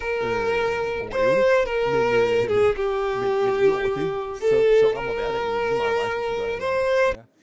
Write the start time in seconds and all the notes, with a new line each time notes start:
0.00 A#4
1.11 C5
1.65 A#4
2.48 G#4
2.76 G4
4.40 A4
4.95 A#4
6.59 C5